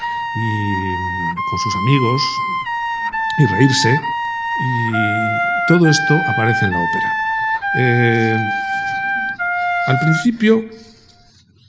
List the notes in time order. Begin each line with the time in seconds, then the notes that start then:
0.00 A#5
1.36 C6
2.65 A#5
3.12 A5
4.02 A#5
4.92 F5
5.82 G5
6.70 A5
7.61 G5
9.38 F5